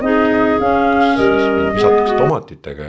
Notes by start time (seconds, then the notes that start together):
0.00 C4 D#4 G#4 D#5
0.59 C#4 F5
1.15 G3 A#4 D#5
1.73 G#3 B3 G#4
2.06 F#4